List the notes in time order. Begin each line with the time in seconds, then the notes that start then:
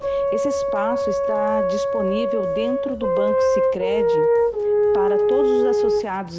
0.00 C#5
3.00 C5
3.79 A#4
4.53 G#4